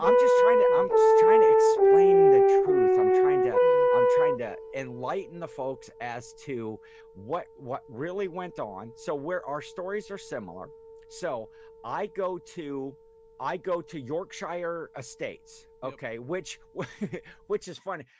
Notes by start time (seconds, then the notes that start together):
0.02 B4
0.90 A4
1.77 G4
2.65 F#4
3.52 B4
4.40 A4